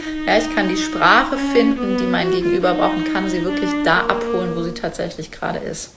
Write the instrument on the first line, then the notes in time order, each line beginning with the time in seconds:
viola
0.00 D#4
1.32 C#4
1.76 B3
2.20 F#4
2.42 F4
2.61 D#4
3.47 D4
3.94 A#3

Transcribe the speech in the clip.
Ja, ich kann die Sprache finden, die mein Gegenüber braucht und kann sie wirklich da abholen, wo sie tatsächlich gerade ist.